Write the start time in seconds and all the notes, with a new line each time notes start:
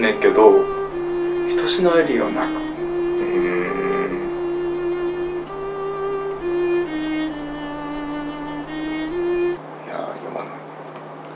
0.00 G4
0.91 F4
1.84 D#4
2.75 F4
3.65 G4
4.08 F4
5.48 G4
6.41 F4
6.86 D#4
7.30 D4
8.67 D#4
9.10 F4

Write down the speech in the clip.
ねんけど人しのアイリーンは泣く。うん。いや読まない。